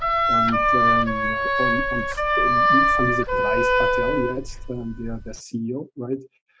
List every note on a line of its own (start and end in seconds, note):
0.00 0.52 E5
0.52 1.05 D5
1.05 2.14 C#5
2.16 3.25 D5
3.27 4.36 B4